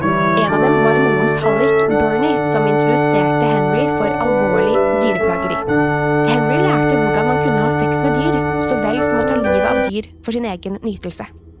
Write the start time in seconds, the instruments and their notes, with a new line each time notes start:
0.00 tuba E3, trombone G3, horn E4, trumpet C#5
0.47 tuba D3, trombone A3, horn F#4, trumpet D5
1.39 tuba A3, trombone C#4, horn A4, trumpet E5
1.88 tuba D4, trombone D4, trumpet F#5
2.35 tuba D3
3.76 tuba D4
4.01 tuba C#4
4.23 tuba B3, horn B4
4.50 tuba A3
4.70 tuba G3, trumpet E5
5.19 tuba A3, trombone C#4, horn A4
5.66 tuba D3, trombone D4, trumpet F#5
8.49 tuba D4
8.96 trombone A4, horn D5
9.21 tuba C4
9.43 tuba B3, trombone B4, trumpet G5
9.68 tuba C4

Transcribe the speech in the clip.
En av dem var morens hallik, Bernie, som introduserte Henry for alvorlig dyreplageri. Henry lærte hvordan man kunne ha sex med dyr, så vel som å ta livet av dyr for sin egen nytelse.